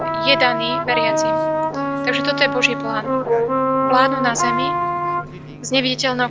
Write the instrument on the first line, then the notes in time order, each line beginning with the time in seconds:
trombone
0.00 E4
0.87 D#4
1.72 C#4
3.03 C4
3.26 A#3
3.46 C4
4.38 F4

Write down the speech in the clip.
je daný veriacim. Takže toto je Boží plán. Vládnu na zemi z neviditeľného